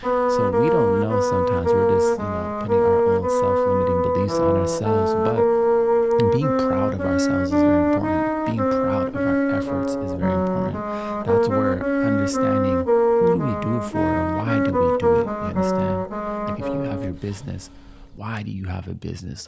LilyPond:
\new Staff \with { instrumentName = "bassoon" } { \time 4/4 \tempo 4 = 112 b4 ais4 b4 ais4 | gis4 ais4 b2 | e4 a4 ais2 | c'4 cis'4 d'4 dis'4 |
c'4 cis'4 cis4 fis4 | gis4 ais8 c'8 cis'4 c'4 | ais4 gis4 dis'4 cis'8 b8 | ais8 gis8 fis4 gis4 cis4 | }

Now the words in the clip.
So we don't know sometimes. We're just, you know, putting our own self limiting beliefs on ourselves. But being proud of ourselves is very important. Being proud of our efforts is very important. That's where understanding who do we do it for and why do we do it? You understand? Like if you have your business, why do you have a business?